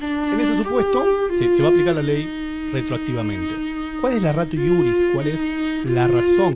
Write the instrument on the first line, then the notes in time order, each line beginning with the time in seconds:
viola
0.00 D4
0.64 G4
1.29 F4
1.96 D#4
4.57 F4
5.19 D#4
5.87 F4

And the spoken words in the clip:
En ese supuesto, se, va a aplicar la ley retroactivamente. ¿Cuál es la ratio iuris? ¿Cuál es la razón?